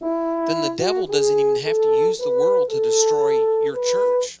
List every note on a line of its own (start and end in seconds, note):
0.01 0.78 E4
0.78 1.05 F#4
1.08 1.61 G#4
1.63 2.17 A4
2.19 2.68 B4
2.68 3.73 A4
3.73 4.27 B4